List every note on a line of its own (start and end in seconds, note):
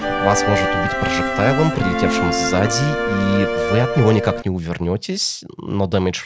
0.00 0.86 B3
0.00 0.88 D4
0.00 1.77 G4
0.00 0.88 D5
0.86 1.74 C4
0.86 2.68 C4
0.86 1.76 E5
1.76 2.65 A3
1.76 4.42 F4
1.76 2.62 F5
2.62 4.42 A#3
2.62 4.39 D5
2.69 4.42 A#3